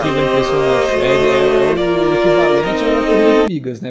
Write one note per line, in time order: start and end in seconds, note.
0.00 0.45 C4
0.00 0.89 G4
0.00 1.78 C5
0.00 1.74 D#5
0.45 0.88 A#3
0.89 1.76 A3
0.89 1.76 F#4
1.76 2.63 A#3
1.76 2.62 F4
1.76 3.06 A#4
1.76 2.63 D5
2.64 3.48 C4
2.64 3.48 D#4
2.64 3.48 D#5
3.06 3.48 A4